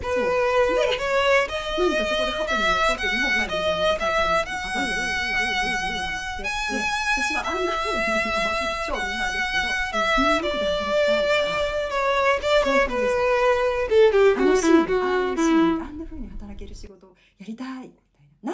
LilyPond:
\new Staff \with { instrumentName = "violin" } { \time 4/4 \tempo 4 = 121 b'2 cis''4 dis''4~ | dis''4 e''4 fis''4 dis''4 | e''4 fis''2.~ | fis''4 gis''2 e''4~ |
e''2 fis''2 | e''4 d''2. | cis''4 d''8 cis''8 b'2 | a'8 g'8 fis'8 e'8 fis'4 e'4 | }